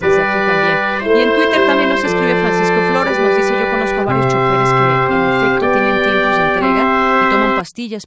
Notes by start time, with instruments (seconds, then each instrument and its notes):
0.01 tuba G3, horn G4, trumpet B4, oboe D5
0.99 tuba A3, horn E4, trumpet C5, oboe C5
1.54 tuba G3
2.03 tuba F3, horn A4, oboe D5
3.03 tuba G3, horn G4, trumpet B4
4.07 tuba C3, trumpet C5, oboe E5
5.07 tuba C4, oboe F5
5.60 tuba B3, trumpet D5, oboe G5
6.60 tuba C4, trumpet C5, oboe E5